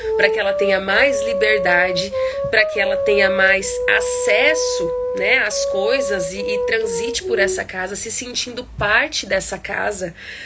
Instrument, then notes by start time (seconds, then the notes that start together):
horn
0.00 A4
0.41 D5
0.86 C#5
2.10 C5
2.30 C#5
2.54 D#5
2.74 C#5
3.60 B4
5.48 C#5
6.35 B4
6.76 A#4
7.21 F#4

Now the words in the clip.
para que ela tenha mais liberdade, para que ela tenha mais acesso né, às coisas e, e transite por essa casa, se sentindo parte dessa casa,